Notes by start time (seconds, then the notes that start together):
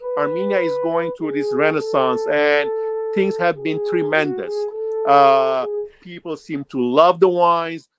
0.00 B4
1.19 G#4
1.75 A4
3.55 G#4
4.14 F#4
4.43 G#4
4.70 A4
5.59 G#4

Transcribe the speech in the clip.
Armenia is going through this renaissance, and things have been tremendous. Uh, people seem to love the wines.